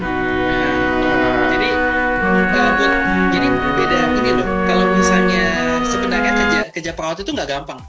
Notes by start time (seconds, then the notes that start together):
0.00 B2 D#4 F#4 B4
1.64 B3
2.20 F#3 A#3 C#5
2.50 G#3 B3
2.75 A#3 C#4
3.05 F#3
3.33 B2 D#5
3.61 C#3 B3
3.75 A#3
3.87 D#3 B3
4.16 B2
4.43 F#3 A#3 C#5
5.53 B3 D#5
5.82 A#3
6.09 G#3 G#4 F5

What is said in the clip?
Nah, uh. Jadi, uh, but jadi beda ini loh kalau misalnya sebenarnya kerja kerja perawat itu nggak gampang.